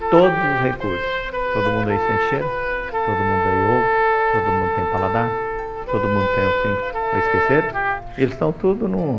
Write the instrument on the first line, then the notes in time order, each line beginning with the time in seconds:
oboe
0.00 A4
0.22 G4
0.80 C5
1.32 B4
1.88 A4
2.40 B4
2.92 A4
5.87 B4
6.93 A4
7.73 G4